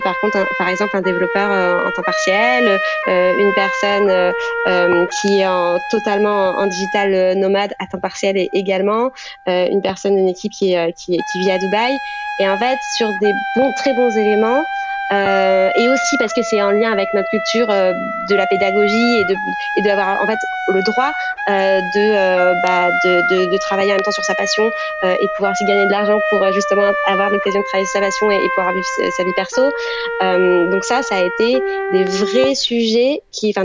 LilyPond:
\new Staff \with { instrumentName = "trumpet" } { \time 4/4 \tempo 4 = 59 c''4 ais'4 dis''4 c''4 | ais'4 gis''2 g''4~ | g''2. gis''4~ | gis''4 g''2 f''4 |
e''2 f''4 gis''4 | fis''4 gis''4 f''4 dis''4~ | dis''4 f''8 dis''8 d''4 c''4~ | c''4 ais'2 g'4 | }